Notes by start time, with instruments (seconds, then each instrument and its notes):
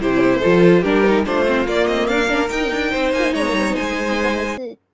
0.00 cello C3, viola E4, violin G4 C5
0.39 cello F3, viola F4, violin A4
0.81 cello G3, viola D4, violin G4 A#4
1.04 viola D#4
1.25 cello A3, viola D4, violin F4 C5
1.46 viola C4
1.66 cello A#3, viola A#3, violin D5
1.87 cello C4, violin D#5
2.07 cello D4, violin A#4 F5
2.28 cello A#3, viola D4
2.48 viola D#4, cello D#4, violin G5
2.71 cello D4
2.91 cello C4, violin C5
3.12 cello A#3, violin G#5
3.32 cello G#3, violin C#5 A#5
3.52 cello G3
3.74 cello G#3, violin C5 G#5